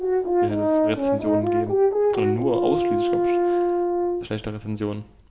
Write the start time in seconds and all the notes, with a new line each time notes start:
0.00 F#4
0.25 F4
0.48 D#4
0.95 C#4
1.19 D#4
1.42 F4
1.68 G4
1.91 G#4
2.14 F#4
2.39 F4